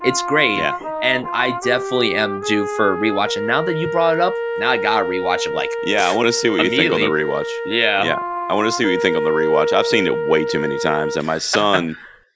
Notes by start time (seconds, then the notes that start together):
0.00 F4
0.82 D#4
1.24 F4
1.62 G4
2.41 G#4
3.22 A#4
8.03 F4
8.83 A#4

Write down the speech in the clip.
It's great. Yeah and I definitely am due for a rewatch. And now that you brought it up, now I gotta rewatch it. Like, yeah, I want to see what you think on the rewatch. Yeah, yeah, I want to see what you think on the rewatch. I've seen it way too many times, and my son.